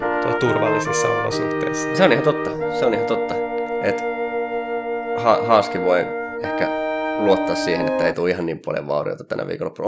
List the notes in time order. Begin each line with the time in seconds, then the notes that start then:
0.00 A#3 D4 F4 A#4
0.44 D#3 D#4 G4
0.64 A4 C5
0.85 A#3 F4 A#4 D5
1.29 D#3 G4 D#5
2.58 A#3 D4 F5
6.43 D#4 G5
7.27 D4
7.70 C4 C5 G#5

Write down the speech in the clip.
tuo turvallisissa olosuhteissa. Se on ihan totta, se on ihan totta. Et ha- Haaski voi ehkä luottaa siihen, että ei tule ihan niin paljon vaurioita tänä viikonloppuna.